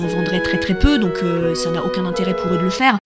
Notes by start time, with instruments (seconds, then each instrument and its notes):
0.00 tuba G#3, viola D#4, flute B4, oboe G#5
0.34 viola E4
0.67 tuba F#3, viola F#4, flute A#4, oboe F#5
1.04 oboe E5
1.40 tuba B3, flute B4, oboe D#5
2.11 tuba A#3, viola G#4, oboe E5
2.46 tuba G#3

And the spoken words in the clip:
en vendraient très très peu, donc ça n'a aucun intérêt pour eux de le faire.